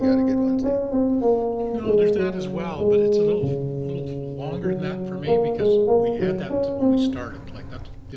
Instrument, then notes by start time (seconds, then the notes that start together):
tuba
0.00 C4
0.63 C#4
0.91 C4
1.21 A#3
1.86 G#3
2.16 F#3
2.78 G#3
3.42 C#3
4.62 F#3
5.27 A#3
5.58 G#3
5.87 A#3
6.20 F#3
6.49 C#4
6.79 C4